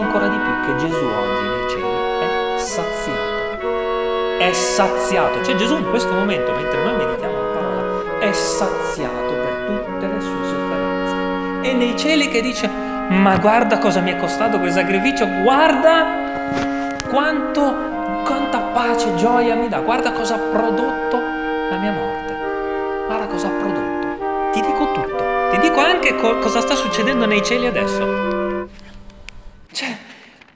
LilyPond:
<<
  \new Staff \with { instrumentName = "flute" } { \time 4/4 \tempo 4 = 67 b'4 dis''4 fis''4 e''4~ | e''4 dis''4 cis''4 dis''4 | b'4 cis''4 dis''4 cis''4~ | cis''4 dis''2 f''4~ |
f''2. dis''4 | f''2 g''2~ | g''2 gis''4 g''4 | f''4 dis''8 d''2~ d''8 | }
  \new Staff \with { instrumentName = "oboe" } { \time 4/4 fis'4 b'4 cis''4 b'4 | cis''4. b'4 ais'8 b'4 | dis'4 gis'8 ais'8 b'4 ais'4~ | ais'2 gis'2~ |
gis'1 | c''4 ais'2.~ | ais'2.~ ais'8 c''8 | d''4 c''2 b'4 | }
  \new Staff \with { instrumentName = "clarinet" } { \time 4/4 dis'4 fis'2 gis'4 | fis'1 | gis'2 fis'4 cis'4~ | cis'2 c'4 cis'4~ |
cis'2. dis'4~ | dis'4 d'4 dis'2~ | dis'4 g'4 f'4 g'4~ | g'2 gis'4 g'8 f'8 | }
  \new Staff \with { instrumentName = "bassoon" } { \time 4/4 b,4 b4 ais4 gis4 | ais4 b4 fis4 b8 ais8 | gis8 fis8 e4 b,4 fis4~ | fis2 gis4 cis4~ |
cis2 cis'4 c'4 | gis4 ais4 dis2~ | dis4 dis'4 d'4 dis'4 | b4 c'4 f4 g4 | }
>>